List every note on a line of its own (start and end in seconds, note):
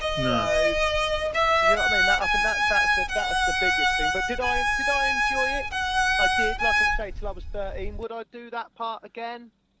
0.00 1.31 D#5
1.34 1.76 E5
1.76 2.20 F#5
2.21 3.08 G#5
3.08 4.39 F#5
4.41 5.70 G#5
5.70 6.58 F#5
6.58 7.02 G#5